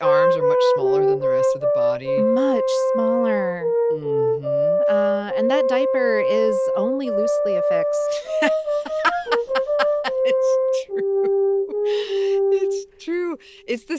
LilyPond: \new Staff \with { instrumentName = "horn" } { \time 4/4 \tempo 4 = 149 c''4 b'4 g'4 c''4 | d''4 c''2.~ | c''4 ais'4 a'4 d''4~ | d''4 c''2.~ |
c''4. d''2~ d''8~ | d''8 dis''4 d''8 dis''8 f''8 ais'8 c''8 | d''4 c''2 g'4~ | g'4 gis'4 g'2 | }